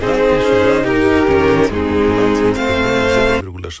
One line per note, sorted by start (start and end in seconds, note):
0.00 0.42 C4
0.00 1.26 D#4
0.00 0.83 G#4
0.00 0.85 C5
0.42 0.84 C#4
0.83 1.27 D#4
0.83 1.69 G4
0.83 1.71 A#4
1.26 1.69 D#3
1.26 1.69 C#4
1.69 2.55 G#3
1.69 3.41 C4
1.69 2.57 D#4
1.69 2.55 G#4
2.55 3.41 A3
2.55 3.41 C5
2.55 3.41 F5